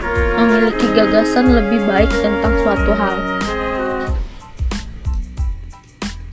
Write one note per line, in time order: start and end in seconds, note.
0.00 0.71 A#3
0.00 0.70 F4
0.00 0.72 A#4
0.00 0.68 C#5
0.68 1.39 C4
0.68 1.39 D#4
0.68 2.10 G#4
0.68 1.37 D#5
1.39 3.45 C#4
1.39 2.08 C#4
1.39 2.75 F5
2.09 2.78 A#3
2.09 3.47 A#4
2.75 3.44 F#3
2.75 4.13 D#5
3.44 4.13 G#3
3.44 4.14 C4
3.44 3.78 G#4
3.78 4.12 F#4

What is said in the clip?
memiliki gagasan lebih baik tentang suatu hal.